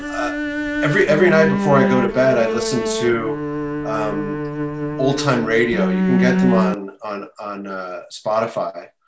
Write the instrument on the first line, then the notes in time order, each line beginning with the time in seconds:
cello
0.00 D4
1.07 G3
2.09 A3
3.13 D3
5.71 F#3